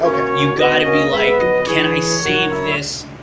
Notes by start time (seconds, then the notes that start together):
0.00 A#3 C#4 F#4 C#5
0.58 B3 D#5
0.82 A#3 C#4
1.09 G#3 B3 B4 E5
1.40 F#3 D#5
1.66 E3 G#4 C#5
2.21 F#3 F#4 A#4
2.51 E4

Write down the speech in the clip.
Okay. You got to be like, can I save this